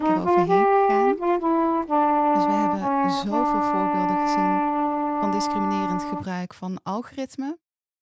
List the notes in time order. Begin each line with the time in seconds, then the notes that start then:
0.00 D#4
0.23 F4
0.46 G4
1.16 F4
1.38 E4
1.86 D4
2.77 C#4
3.27 D4